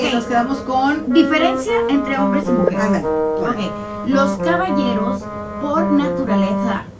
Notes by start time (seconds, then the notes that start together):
0.00 G#3
1.09 C#4
1.36 C4
1.66 A#3
1.91 G#3
2.16 G3
2.44 F3
2.72 G3
3.00 D#3
3.53 G#3
4.11 G3
4.37 F3
4.66 G3
5.19 G#3
5.74 G3
6.00 F3
6.26 G3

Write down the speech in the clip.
que nos quedamos con... Diferencia entre hombres y mujeres. Ándale. Ok, los caballeros por naturaleza